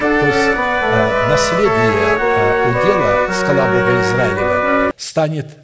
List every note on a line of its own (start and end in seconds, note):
0.00 0.26 D4
0.00 0.55 A4
0.00 1.63 D5
0.00 1.09 F#5
0.27 0.55 C#4
0.55 0.81 B3
0.55 1.64 B4
0.81 1.08 A3
1.09 1.64 G#3
1.09 2.16 E5
1.63 2.19 A3
1.63 1.89 A4
1.63 2.99 C#5
1.89 2.16 G#4
2.16 2.71 A#3
2.16 4.89 F#4
2.16 2.71 F#5
2.71 3.26 B3
2.71 3.28 D5
2.99 3.26 B4
3.27 4.36 F#3
3.27 4.35 A#4
3.27 4.36 C#5
4.35 4.62 B3
4.35 4.90 B4
4.35 4.91 D5
4.62 4.89 C#4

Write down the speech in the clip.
то есть а, наследие а, удела скала Бога Израилева станет